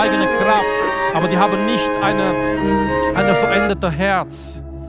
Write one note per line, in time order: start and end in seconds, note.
0.00 0.29 C4
0.00 0.25 D#4
0.00 0.57 C5
0.00 0.57 G#5
0.25 0.43 A#3
0.25 0.82 G#4
0.43 0.57 G#3
0.57 1.14 D#4
0.57 1.14 C#5
0.57 1.12 A#5
0.88 1.16 G4
1.12 2.57 G#3
1.12 3.15 D#4
1.12 2.59 C5
1.12 2.55 G#5
2.56 2.87 G3
2.56 2.86 A#4
2.56 3.13 A#5
2.86 3.13 G#3
2.86 3.14 C5
3.13 3.70 A#3
3.13 3.42 A#4
3.13 3.70 D5
3.13 3.70 F5
3.42 3.70 G#4